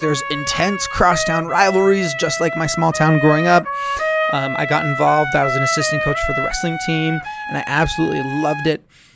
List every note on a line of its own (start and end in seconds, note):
0.00 1.04 C#5
1.08 1.45 D#5
1.48 2.90 E5
2.90 3.62 D#5
3.64 3.99 C#5
3.99 4.33 D#5
4.33 5.06 E5
5.06 5.42 F#5
5.42 5.78 E5
5.78 6.14 D#5
6.14 6.50 E5
6.50 7.22 F#5
7.24 8.68 G#5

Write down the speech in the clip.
There's intense crosstown rivalries, just like my small town growing up. Um, I got involved. I was an assistant coach for the wrestling team, and I absolutely loved it.